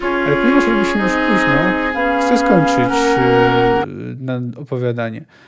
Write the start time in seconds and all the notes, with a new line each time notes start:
0.00 C#4 F4 G#4 C#5
0.96 C4 D#4 D#5
1.93 B3 C#4 F5
2.88 A#3 A#4 F#5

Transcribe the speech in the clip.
Ale ponieważ robi się już późno, chce skończyć y, opowiadanie.